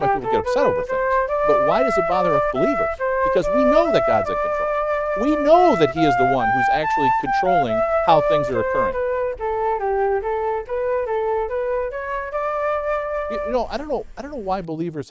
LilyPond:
\new Staff \with { instrumentName = "flute" } { \time 4/4 \tempo 4 = 141 g'8 a'8 b'4 c''4 d''4 | e''4 d''4 e''4 c''4 | d''4 e''4 d''2~ | d''4 e''4 f''4 g''4 |
a''4 g''8 f''8 e''4 d''4 | c''4 b'4 a'4 g'4 | a'4 b'4 a'4 b'4 | cis''4 d''2. | }